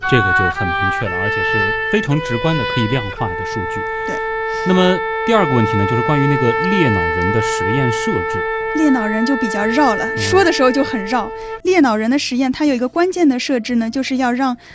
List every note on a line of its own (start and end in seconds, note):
0.01 0.54 F#4
0.54 1.04 G4
1.04 2.09 A4
2.10 3.15 B4
3.17 11.59 A4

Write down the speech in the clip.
这个就很明确了，而且是非常直观的、可以量化的数据。对。那么第二个问题呢，就是关于那个裂脑人的实验设置。裂脑人就比较绕了，说的时候就很绕。裂脑人的实验，它有一个关键的设置呢，就是要让